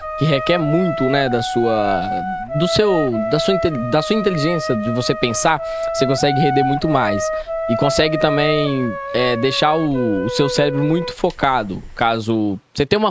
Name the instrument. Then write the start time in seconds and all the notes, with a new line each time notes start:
flute
0.00 D#5
0.60 E5
1.23 F#5
2.47 E5
2.78 D#5
3.11 E5
3.69 D#5
5.56 E5
6.17 F#5
6.80 D#5
7.45 E5
8.04 D#5
8.65 C#5
9.93 B4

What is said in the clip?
que requer muito, né, da sua, do seu, da sua, da sua inteligência, de você pensar, você consegue render muito mais. E consegue também é, deixar o, o seu cérebro muito focado, caso você tenha uma